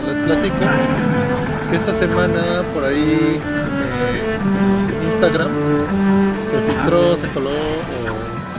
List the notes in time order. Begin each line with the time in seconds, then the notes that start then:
0.00 D4
0.48 C4
0.99 B3
1.47 A3
2.92 D3
3.43 D4
3.68 C#4
3.89 B3
4.16 A3
4.39 G3
4.90 A3
5.40 D3
5.88 G3
6.34 A3
6.83 D3